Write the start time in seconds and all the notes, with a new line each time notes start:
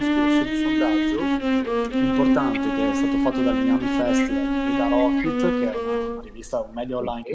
0.00 D4
0.45 D#4
1.19 C#4
1.40 C4
1.66 A#3
1.91 C4
2.38 C#4
3.31 C4
3.81 C#4
4.05 C4
4.28 C#4
5.24 B3
5.73 A#3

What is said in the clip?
scorse un sondaggio importante che è stato fatto dal Miami Festival e da Rocket, che è una, una rivista, un media online che